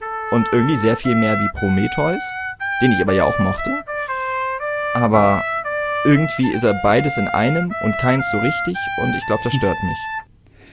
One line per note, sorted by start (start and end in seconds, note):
0.00 1.03 A4
1.03 1.54 E5
1.55 2.58 F#5
2.59 3.06 G5
3.06 3.57 D5
3.57 3.83 E5
3.86 4.08 D5
4.08 4.59 C5
4.59 5.10 D5
5.12 5.63 E5
5.63 6.14 D5
6.14 6.40 E5
6.42 6.52 A5
6.52 6.65 G5
6.66 7.68 F5
7.69 8.18 E5
8.18 8.69 F5
8.73 9.21 G5
9.21 10.23 A5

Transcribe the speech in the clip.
Und irgendwie sehr viel mehr wie Prometheus, den ich aber ja auch mochte. Aber irgendwie ist er beides in einem und keins so richtig. Und ich glaube, das stört mich.